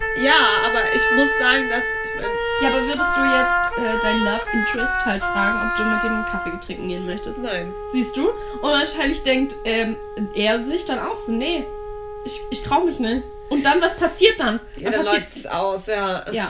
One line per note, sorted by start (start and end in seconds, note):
0.00 2.22 A4
2.22 2.96 A#4
2.96 3.70 F4
3.70 4.44 A#4
4.45 4.77 G#4
4.77 5.14 F#4
5.20 6.67 F4
6.67 14.79 G#4